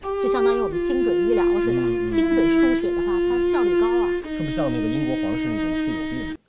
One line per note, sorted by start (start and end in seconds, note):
0.03 0.71 G4
0.71 2.12 F4
2.12 2.80 E4
2.80 4.21 F4
4.24 6.35 D#4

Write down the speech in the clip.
就相当于我们精准医疗似的。嗯嗯精准输血的话，它效率高啊。是不是像那个英国皇室那种血友病？